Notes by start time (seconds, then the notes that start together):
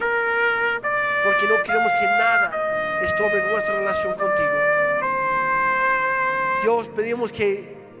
0.00 A#4
0.83 D5
1.67 F5
2.52 D#5
4.18 D5
5.01 C5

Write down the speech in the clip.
Porque no queremos que nada estorbe nuestra relación contigo. Dios, pedimos que,